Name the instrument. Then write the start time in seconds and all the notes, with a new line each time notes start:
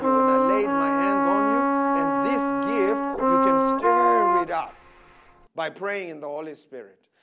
trombone
0.00 C4
0.62 C#4
3.19 C4
3.82 F4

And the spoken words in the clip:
you when I laid my hands on you. And this gift, you can stir it up by praying in the Holy Spirit.